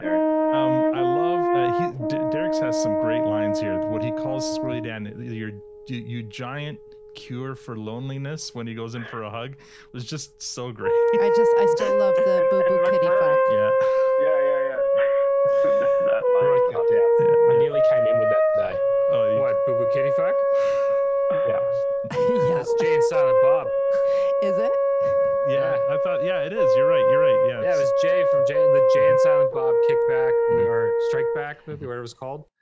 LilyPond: \new Staff \with { instrumentName = "horn" } { \time 4/4 \tempo 4 = 61 dis'4 f'4 dis'2~ | dis'4 gis'2.~ | gis'2. ais'4 | c''2. cis''4~ |
cis''8 b'8 ais'4 dis''4 cis''4~ | cis''2~ cis''8 b'8 ais'8 c''8 | cis''2. c''4 | cis''4 c''4 ais'2 | }